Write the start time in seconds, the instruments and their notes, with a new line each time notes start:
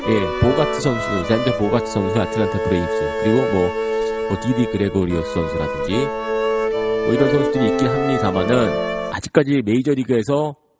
0.00 bassoon B3, clarinet F#4, viola B4, violin D5
0.42 bassoon A3
0.81 bassoon G#3, clarinet E4, violin E5
1.23 violin D5
1.61 bassoon A3, viola A4, violin C#5
5.08 bassoon G#3, violin B4, viola B4
5.89 bassoon A3, viola A4, violin C#5
6.70 bassoon A2, violin D5
7.10 bassoon B2, clarinet D4
7.50 bassoon C3, clarinet C4, violin E5
7.92 clarinet B3
8.32 bassoon F3, clarinet A3, violin D5